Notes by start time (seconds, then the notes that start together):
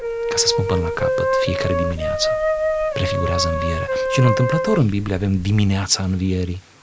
0.00 A#4
0.99 C5
1.44 C#5
1.97 D#5
2.91 C#5
3.87 C5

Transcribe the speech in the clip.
ca să spun până la capăt, fiecare dimineață prefigurează învierea. Și în întâmplător în Biblie avem dimineața învierii,